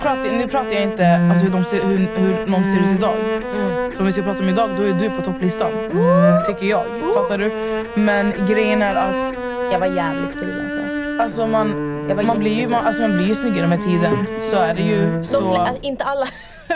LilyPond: \new Staff \with { instrumentName = "cello" } { \time 4/4 \tempo 4 = 122 c'4 a4 f4 ais4 | a4 g4 a4 b4 | c'2. a4 | f4 ais2 a4 |
ais4 b4 c'4 b4 | cis'4 d'2 d4~ | d2 d'4 cis'4 | gis4 a4 e4 a,4 | }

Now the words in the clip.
pratar, jag- nu pratar jag inte alltså, hur, de ser, hur, hur någon ser ut idag. Mm. För om vi ska prata om idag, då är du på topplistan. Ooh, Tycker jag. Fattar du? Men grejen är att jag var jävligt ful alltså. alltså, man, man, blir ju, man, alltså, man blir ju snyggare med tiden. Så är det ju. De Så, fle- alltså, inte alla.